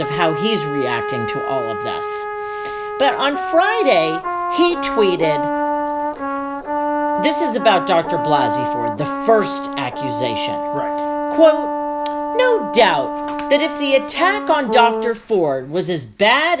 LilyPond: \new Staff \with { instrumentName = "trombone" } { \time 4/4 \tempo 4 = 127 gis'1~ | gis'2. fis'4~ | fis'4 f'4 cis'4 d'4~ | d'4 cis'4 d'2 |
cis'4 d'2 cis'4~ | cis'4 d'2.~ | d'1~ | d'2 cis'4 a4 | }